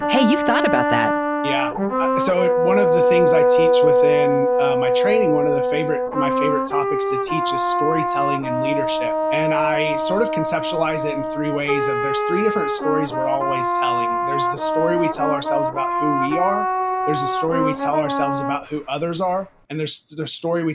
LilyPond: \new Staff \with { instrumentName = "trombone" } { \time 4/4 \tempo 4 = 103 d'2. g16 c'8. | b1~ | b2~ b8 c'4 g'8~ | g'8 f'2 dis'4.~ |
dis'1 | gis'2 cis'8 dis'8 f'4~ | f'4 dis'4 cis'8 dis'8 f'4 | fis'2 c'8 cis'16 dis'16 cis'4 | }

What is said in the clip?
Hey, you've thought about that. Yeah. Uh, so one of the things I teach within uh, my training, one of the favorite my favorite topics to teach is storytelling and leadership. And I sort of conceptualize it in three ways. Of there's three different stories we're always telling. There's the story we tell ourselves about who we are. There's a story we tell ourselves about who others are, and there's the story we